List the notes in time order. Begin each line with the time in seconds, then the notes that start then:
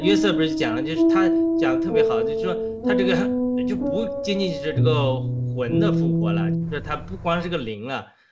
0.00 D#4
0.95 E4
1.89 A3
2.83 B3
3.80 C#4
4.75 B2
5.69 E3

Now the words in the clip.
约瑟不是讲了，就是他讲的特别好，就是说他这个就不仅仅是这个魂的复活了，就是他不光是个灵了，